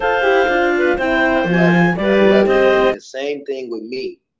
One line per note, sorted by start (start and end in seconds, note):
0.00 0.23 F4
0.00 0.22 A4
0.00 0.73 C5
0.00 0.98 F5
0.22 0.47 E4
0.22 0.46 G4
0.48 0.97 D4
0.48 0.98 F4
0.78 0.96 B4
0.96 1.44 C4
0.96 1.46 E4
0.96 1.94 C5
0.96 1.47 G5
1.44 1.93 F3
1.44 1.95 F4
1.51 1.96 G#5
1.96 2.45 G3
1.96 2.94 G4
1.96 2.45 B4
1.96 2.45 D5
2.45 2.94 C4
2.45 2.94 C5
2.45 2.94 D#5